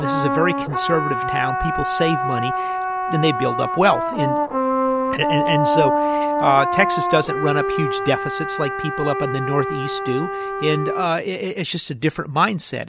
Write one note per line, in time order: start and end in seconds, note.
0.00 0.69 C#4
0.73 3.81 F#4
3.81 4.15 E4
4.15 4.49 D4
4.51 5.18 C4
5.18 6.55 D4
6.55 7.24 F4
7.27 11.06 G4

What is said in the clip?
This is a very conservative town. People save money and they build up wealth. And and, and so uh, Texas doesn't run up huge deficits like people up in the Northeast do. And uh, it, it's just a different mindset.